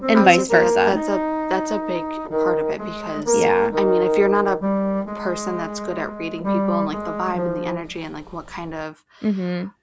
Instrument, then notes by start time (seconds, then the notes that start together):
bassoon
0.00 C4
0.48 A#3
0.93 D#4
2.29 D#3
2.77 G#3
3.24 A#3
3.71 D#3
4.60 G3
5.05 G#3
6.43 G3
6.91 G#3
7.34 F3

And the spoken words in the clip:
And vice versa. That, that's a that's a big part of it because Yeah. I mean, if you're not a person that's good at reading people and like the vibe and the energy and like what kind of Mm-hmm.